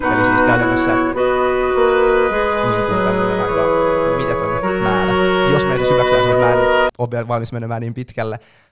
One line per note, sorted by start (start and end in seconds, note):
0.00 1.13 B2
0.00 0.56 D#4
0.00 1.15 F#4
0.00 0.57 B4
0.57 1.14 E4
0.57 1.15 C#5
1.13 1.71 B3
1.13 2.30 F#4
1.13 4.61 B4
1.13 3.46 D#5
1.75 2.30 A#3
2.30 2.87 G#3
2.30 4.60 G#4
2.89 3.46 F#3
3.46 4.61 E3
3.46 5.77 C#5
4.61 5.76 F#3
4.61 6.89 F#4
4.61 5.76 A#4
5.76 6.89 B3
5.76 6.34 B4
5.76 6.89 D#5
6.38 6.89 A#4